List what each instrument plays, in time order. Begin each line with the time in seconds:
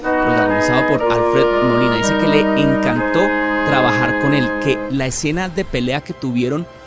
0.00 bassoon B3, clarinet D#4, oboe F#4, flute D#5
0.49 oboe G#4
0.99 bassoon A#3, clarinet F4, oboe A#4, flute D5
1.50 bassoon G#3
1.99 bassoon G3, clarinet D#4, flute D#5
2.93 bassoon G#3, oboe G#4, flute C5